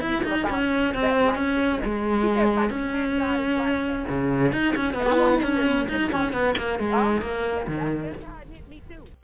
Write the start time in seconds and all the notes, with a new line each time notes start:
0.00 E4
0.24 D#4
0.49 C#4
0.94 C4
1.34 C#4
1.84 G#3
2.69 C#4
4.08 C#3
4.52 D#4
4.76 C#4
4.93 B3
5.42 C#4
5.88 D#4
6.12 C#4
6.32 B3
6.57 A#3
6.79 G#3
7.21 A#3
7.67 D#3